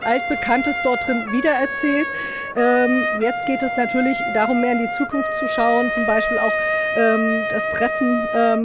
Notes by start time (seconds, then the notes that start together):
0.01 F5
1.26 C#5
2.55 D#5
3.20 F5
5.11 D#5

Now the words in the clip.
altbekanntes dort drin wiedererzählt. Ähm, jetzt geht es natürlich darum, mehr in die Zukunft zu schauen, zum Beispiel auch ähm, das Treffen ähm,